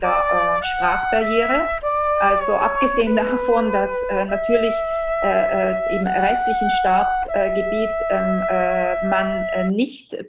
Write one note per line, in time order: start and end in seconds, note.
0.02 0.61 D5
0.61 1.20 F#5
1.20 1.80 E5
1.82 2.40 D5
2.40 3.01 C#5
3.05 4.26 B4
4.27 6.04 E5
6.04 7.25 F#5
7.27 9.70 E5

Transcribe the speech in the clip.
der äh, Sprachbarriere. Also abgesehen davon, dass äh, natürlich äh, äh im restlichen Staatsgebiet ähm, äh, man äh, nicht